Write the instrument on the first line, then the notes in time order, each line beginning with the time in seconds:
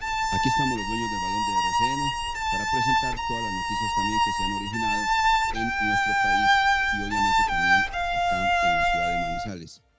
violin
0.00 A5
0.77 A#5
2.34 A5
3.17 A#5
4.73 A5
5.54 G5
7.10 A5
7.48 G5
7.93 F5